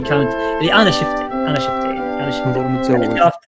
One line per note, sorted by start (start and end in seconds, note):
0.00 0.65 A3
0.00 0.65 E4
0.00 0.65 A4
0.00 0.64 C5
0.64 1.30 B3
0.64 1.30 D4
0.64 3.24 G4
0.64 1.29 D5
1.30 1.95 C4
1.30 1.96 C4
1.30 1.94 E5
1.94 2.60 B3
1.94 2.62 D4
1.94 2.58 F5
2.58 3.24 C4
2.58 2.93 C4
2.58 2.90 E5
2.93 3.24 D4
2.93 3.24 F5